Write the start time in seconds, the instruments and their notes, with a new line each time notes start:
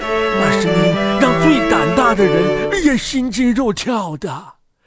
0.00 cello A3, viola A4, violin C#5 E5
0.33 cello G3
0.65 cello F#3, violin D5
0.91 cello G3, viola B4, violin E5
1.22 cello E3, viola G4, violin C#5
1.41 violin B4
1.52 cello A3, viola E4, violin C#5
1.85 viola A4
2.00 viola G4, violin C#5
2.16 cello D3, viola F#4, violin A4 D5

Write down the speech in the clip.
那声音让最胆大的人也心惊肉跳的。